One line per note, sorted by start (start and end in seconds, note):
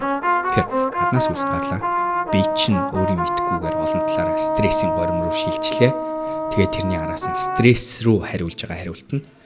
0.00 0.22 C#4
0.22 0.43 F4
0.43 0.66 F#4
0.70 0.92 C4
0.92 1.14 F4
1.14 1.34 D#4
1.34 1.79 C#4
1.82 2.26 F4
2.26 2.70 D#4
2.70 2.92 C#4
2.94 3.17 D#4
3.17 3.61 F4
3.61 7.21 D#4
7.21 7.65 F#4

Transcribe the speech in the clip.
Тэгэхээр гаднаас үлд гарлаа би чинь өөрийн мэдхгүйгээр олон талаараа стрессийн горим руу шилжлээ. Тэгээд тэрний араас нь стресс рүү хариулж байгаа хариулт нь